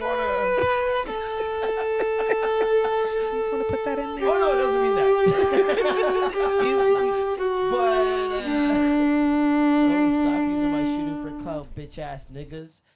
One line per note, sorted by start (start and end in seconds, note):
0.00 1.05 B4
1.06 4.19 A4
4.19 5.77 G4
5.79 6.32 F#4
6.33 7.37 G4
7.37 8.42 F#4
8.42 11.58 D4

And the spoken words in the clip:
want to?" you want to put that in there? Oh no, it doesn't mean that. you, you- but uh, oh, stop using my shooting for clout, bitch ass niggas.